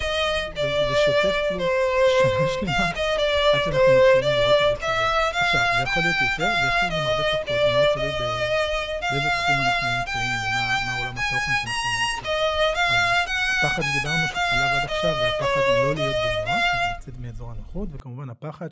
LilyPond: \new Staff \with { instrumentName = "violin" } { \time 4/4 \tempo 4 = 113 dis''4 d''2 c''4~ | c''4 f''8 dis''8 d''4 c''4 | d''4 e''4 f''4 g''4 | f''4 dis''4 d''4 dis''4~ |
dis''4 f''2 g''4~ | g''4 gis''4 ais''4 dis''4 | f''4 fis''4 gis''8 fis''8 f''4 | dis''4 cis''4 dis''4 f''4 | }